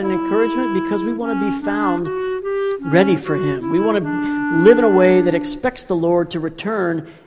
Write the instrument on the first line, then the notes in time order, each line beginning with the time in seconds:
clarinet
0.00 E4
1.19 C#4
1.60 D4
2.01 F#4
2.41 G4
2.79 C#4
3.22 F#4
3.59 E4
4.01 D4